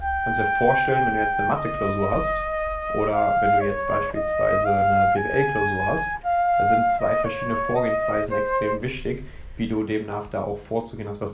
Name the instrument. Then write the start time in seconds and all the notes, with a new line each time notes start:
flute
0.00 G5
1.54 D#5
3.11 F5
3.60 C#5
4.14 D#5
4.65 F5
5.15 G#5
6.23 F5
6.99 D#5
7.24 C#5
7.74 D#5
8.29 C5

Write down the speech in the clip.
kannst dir vorstellen, wenn du jetzt eine Mathe-Klausur hast oder wenn du jetzt beispielsweise eine BWL-Klausur hast, da sind zwei verschiedene Vorgehensweisen extrem wichtig, wie du demnach da auch vorzugehen hast, was